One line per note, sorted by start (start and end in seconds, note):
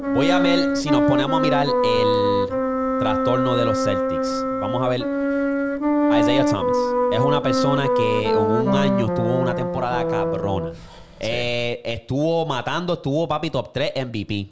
0.00 0.82 C#4
0.84 1.25 D4
1.25 1.64 C4
1.64 2.46 B3
2.49 4.95 C4
4.98 5.79 C#4
5.79 6.57 D4
6.57 7.39 B3
7.41 7.81 C4
7.81 8.22 B3
8.23 8.63 A3
8.63 9.04 G3
9.04 9.86 F3
9.88 10.70 E3